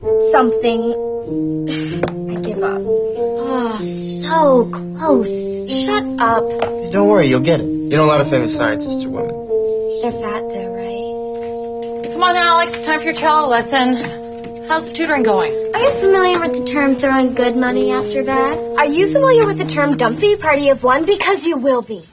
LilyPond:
\new Staff \with { instrumentName = "tuba" } { \time 4/4 \tempo 4 = 95 a4 ais4 dis4 f4 | g8 a8 ais4 f2 | g4 c'4 ais4 dis'4 | dis4 dis'8 d'8 c'8 ais8 a4 |
ais1~ | ais1 | a4 ais4 b4 c'8 ais8 | gis4 ais4 dis2 | }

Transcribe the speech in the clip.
something. I give up. Oh, so close. Shut up. Don't worry, you'll get it. You know, a lot of famous scientists are women. They're fat though, right? Come on, Alex. It's time for your cello lesson. How's the tutoring going? Are you familiar with the term throwing good money after bad? Are you familiar with the term dumpy party of one? Because you will be.